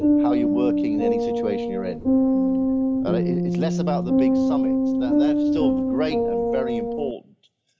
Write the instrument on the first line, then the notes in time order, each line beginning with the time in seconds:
tuba
0.00 D4
0.98 A#3
2.04 C4
3.05 F3
4.08 C4
5.07 D4
5.58 C4
6.10 A#3